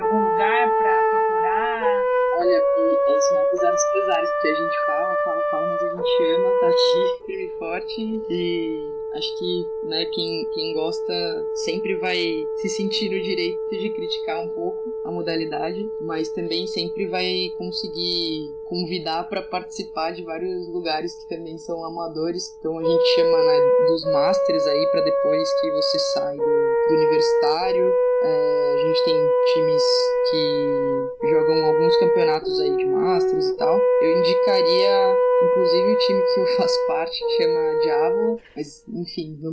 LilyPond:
\new Staff \with { instrumentName = "horn" } { \time 4/4 \tempo 4 = 50 a'4. b'8 cis''4 d''4~ | d''4 b'4 a'2~ | a'1~ | a'1~ |
a'2. b'4 | cis''2 ais'4 b'4~ | b'2 ais'4 fis'4 | b'2. ais'4 | }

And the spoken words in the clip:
algum lugar para procurar? Olha, e é isso, né? Apesar dos pesares, porque a gente fala, fala, fala, mas a gente ama, tá aqui firme e forte. E acho que, né, quem, quem gosta sempre vai se sentir no direito de criticar um pouco a modalidade, mas também sempre vai conseguir convidar para participar de vários lugares que também são amadores. Então a gente chama, né, dos masters aí para depois que você sai do, do universitário. É, a gente tem times que jogam alguns campeonatos aí de Masters e tal. Eu indicaria Inclusive o time que eu faço parte, que chama Diavola, mas enfim, não